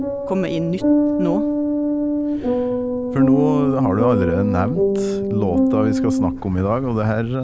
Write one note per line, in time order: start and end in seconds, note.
0.00 0.79 C#4
0.81 2.39 D4
2.43 3.17 B3
3.17 3.96 C4
3.98 4.74 B3
4.74 5.53 G3
5.53 6.32 C4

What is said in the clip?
kommer inn nytt nå. For nå har du allerede nevnt låta vi skal snakke om i dag, og det her